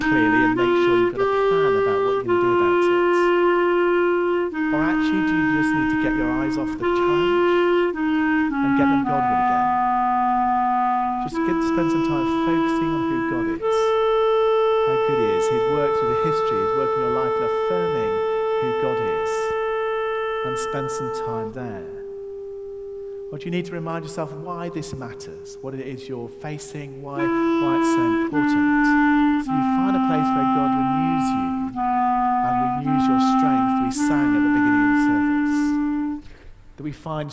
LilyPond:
\new Staff \with { instrumentName = "clarinet" } { \time 4/4 \tempo 4 = 53 dis'8 f'8 g'4 f'2 | dis'2 f'4 dis'8 cis'8 | b2 e'2 | a'1~ |
a'2. g'4~ | g'1 | e'4 d'4 c'2 | b4 c'4 d'2 | }